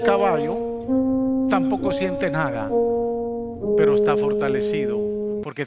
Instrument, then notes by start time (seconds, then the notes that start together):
tuba
0.00 A#3
0.87 C4
1.81 C#4
2.69 A#3
3.62 G#3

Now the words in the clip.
caballo tampoco siente nada, pero está fortalecido porque